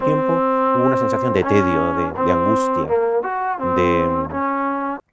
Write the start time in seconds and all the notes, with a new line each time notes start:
0.00 C4
1.43 C#4
2.16 C4
2.87 A#3
3.22 F#4
3.58 C4
4.30 C#4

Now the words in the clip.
tiempo hubo una sensación de tedio, de, angustia, de,